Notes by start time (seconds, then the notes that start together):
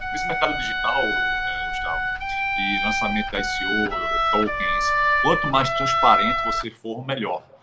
0.00 F#5
2.19 G5
3.33 F#5
3.90 E5
4.46 D5
5.53 E5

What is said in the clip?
Nesse mercado digital, é, Gustavo, e lançamento da ICO, tokens, quanto mais transparente você for, melhor.